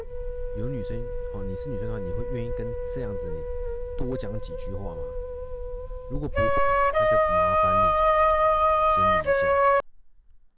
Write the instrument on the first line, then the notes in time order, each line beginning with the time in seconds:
flute
0.00 B4
6.35 C#5
6.92 D#5
9.25 C#5